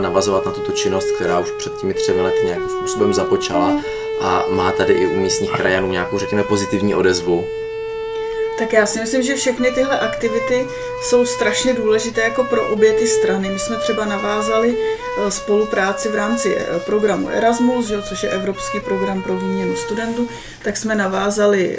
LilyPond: \new Staff \with { instrumentName = "violin" } { \time 4/4 \tempo 4 = 94 gis'2. a'4 | fis'4. d'8 a'2~ | a'4 b'2 a'4~ | a'2. d''4 |
c''8 b'2~ b'8 cis''4 | a'4 d''4 cis''4 a'8 b'8 | cis''2. ais'4 | dis''4 cis''8 b'8 ais'2 | }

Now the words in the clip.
navazovat na tuto činnost, která už před těmi třemi lety nějakým způsobem započala a má tady i u místních krajanů nějakou, řekněme, pozitivní odezvu. Tak já si myslím, že všechny tyhle aktivity jsou strašně důležité jako pro obě ty strany. My jsme třeba navázali Eh, spolupráci v rámci eh, programu Erasmus, že, což je evropský program pro výměnu studentů, tak jsme navázali,